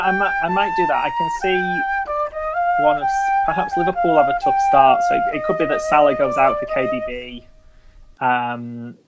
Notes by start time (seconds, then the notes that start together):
0.00 G5
0.47 A5
0.92 A#5
1.40 G5
2.06 D5
2.32 D#5
2.53 F5
3.00 G5
3.46 G#5
3.70 G5
3.94 F5
4.41 G5
4.87 F5
5.32 D#5
6.23 D5
6.67 D#5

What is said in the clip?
I might. I might do that. I can see one of perhaps Liverpool have a tough start, so it, it could be that Salah goes out for KDB. Um,